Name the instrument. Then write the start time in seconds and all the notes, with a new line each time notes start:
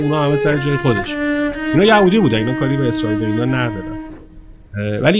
cello
0.00 G#4
0.54 F4
1.05 D4
1.54 D#4
1.83 F4
2.06 D#4